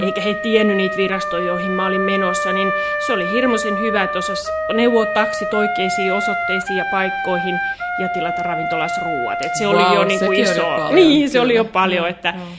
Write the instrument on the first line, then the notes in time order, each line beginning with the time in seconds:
trumpet
0.00 D#5
1.10 D5
4.44 D#5
5.53 F5
6.66 G5
7.78 F5
9.98 D#5